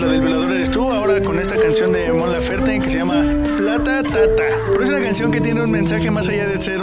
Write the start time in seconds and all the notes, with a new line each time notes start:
0.00 C4
1.01 G3
1.52 A3
2.05 B3
2.57 C4
3.08 D4
4.12 A3
4.65 G3
5.16 D3
5.67 E3
6.19 F#3